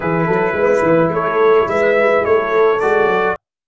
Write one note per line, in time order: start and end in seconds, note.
0.00 0.28 E3
0.00 2.77 E4
0.00 0.26 G#4
0.00 1.12 B4
0.26 0.52 F#3
0.26 0.54 A4
0.52 0.80 G#3
0.52 1.13 B4
0.82 1.10 E3
1.10 1.66 A3
1.10 1.69 A4
1.10 1.68 C#5
1.67 2.23 G#3
1.67 2.25 B4
1.67 2.24 E5
2.24 2.82 A3
2.24 3.36 A4
2.24 2.80 C#5
2.80 3.07 G#3
2.80 3.36 F#4
2.80 3.36 D5
3.07 3.35 F#3